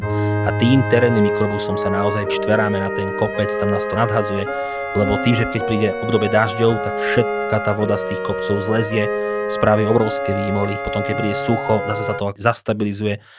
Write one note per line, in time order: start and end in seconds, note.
0.00 1.09 G#2
0.00 3.32 D#4
0.00 2.22 G#4
0.00 1.68 C5
1.09 2.20 G#3
1.69 2.24 C#5
2.22 3.34 G3
2.22 3.33 A#4
2.22 4.45 D#5
3.32 4.45 G#3
3.32 5.55 G#4
3.32 4.44 C5
4.45 4.99 C#4
4.45 8.89 C#5
4.45 5.56 F5
4.99 5.54 C4
5.56 6.68 A#3
5.56 6.69 F#4
5.56 6.67 F#5
6.67 7.79 G#3
6.67 7.79 G#4
6.67 7.78 F5
7.79 8.90 F#3
7.79 8.90 A#4
7.79 9.99 D#5
8.89 10.01 G#3
8.89 12.20 G#4
8.89 10.00 C5
9.99 11.12 C#4
9.99 11.67 C#5
9.99 12.20 F5
11.12 12.20 C#3
11.67 12.20 B4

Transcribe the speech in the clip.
Aha. A tým terénnym mikrobusom sa naozaj štveráme na ten kopec, tam nás to nadhazuje lebo tým, že keď príde obdobie dažďov, tak všetka tá voda z tých kopcov zlezie, spraví obrovské výmoly. Potom, keď príde sucho, zase sa to zastabilizuje